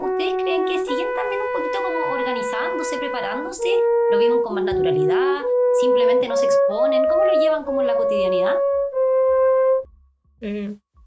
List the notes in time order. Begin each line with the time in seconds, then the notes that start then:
0.00 F#4
0.87 B4
3.58 A#4
4.49 F#4
5.39 B4
6.27 C#5
6.70 D#5
7.63 C#5
8.92 C5